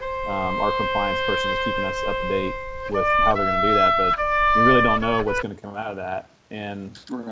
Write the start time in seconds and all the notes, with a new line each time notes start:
0.00 C5
2.93 D5
3.34 E5
4.17 D5
5.00 C#5
5.26 B4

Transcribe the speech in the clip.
um, our compliance person is keeping us up to date with how they're going to do that. But you really don't know what's going to come out of that, and Right.